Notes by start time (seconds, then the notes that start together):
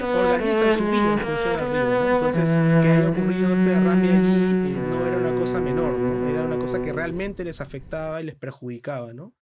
0.00 B3
0.39 A3
0.78 G#3
1.22 A#3
1.58 B3
2.34 E3
3.17 F#3
4.74 B2